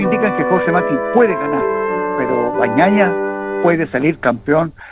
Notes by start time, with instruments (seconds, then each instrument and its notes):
0.00 tuba B3, trombone F#4, horn B4, trumpet D5
0.63 tuba G#3, trombone E4
1.24 tuba A3, horn A4, trumpet C5
1.58 tuba G3
1.87 tuba F#3, trombone D4
2.52 tuba G3, horn G4, trumpet B4